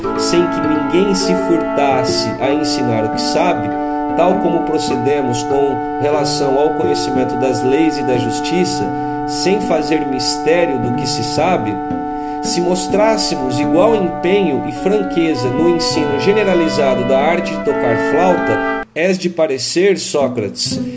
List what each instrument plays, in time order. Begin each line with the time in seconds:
0.00 bassoon A2, clarinet C#4, oboe E4, flute A4
1.18 bassoon A3, oboe A4, flute E5
2.39 bassoon D4, clarinet D4, flute F#5
4.70 bassoon D3
12.94 bassoon D4
14.73 bassoon C#4
15.29 bassoon B3, oboe B4
15.91 bassoon A3
16.47 bassoon G3, flute E5
17.64 bassoon A3, clarinet C#4, oboe A4
18.28 oboe G4